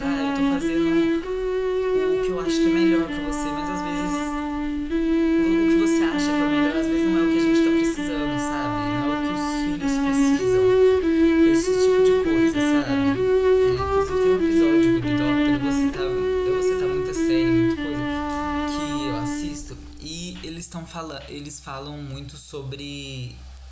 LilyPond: \new Staff \with { instrumentName = "viola" } { \time 4/4 \tempo 4 = 98 cis'4 e'4 fis'2 | e'4 d'2. | e'2 d'4 e'4~ | e'4 d'2. |
cis'4 fis'4 e'4 fis'4 | e'8 d'8 cis'8 fis'4 g'8 fis'8 e'8~ | e'8 d'4 cis'8 fis'2 | e'4 d'2. | }